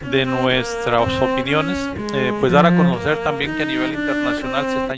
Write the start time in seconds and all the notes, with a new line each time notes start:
0.03 C#4
0.24 C4
0.53 A#3
0.98 C4
1.46 C#4
1.96 G#3
2.48 F3
2.94 A#3
3.45 D#4
3.94 D4
4.41 C4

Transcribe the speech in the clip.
de nuestras opiniones, eh, pues dar a conocer también que a nivel internacional se están